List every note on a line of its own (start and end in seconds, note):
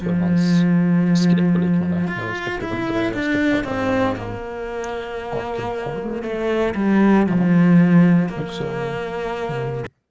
0.00 2.07 F3
2.07 2.59 F4
2.61 3.12 E4
3.13 3.63 D4
3.63 4.15 C4
4.16 6.22 A#3
6.22 6.74 A3
6.74 7.26 G3
7.26 8.29 F3
8.29 9.84 A#3